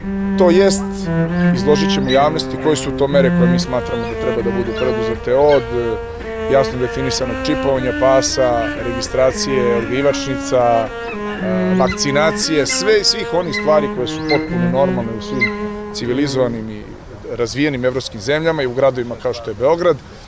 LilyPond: \new Staff \with { instrumentName = "cello" } { \time 4/4 \tempo 4 = 116 g2 e8 f8 g4 | c2 f4 ais4 | a8 g8 a4 ais2 | a4 ais4 c'4 d'4 |
dis'8 d'8 c'8 ais8 gis4 cis'4~ | cis'8 c'8 ais8 gis8 fis4 gis4 | cis'8 c'8 ais4 gis4 dis4 | f8 fis8 gis2 cis4 | }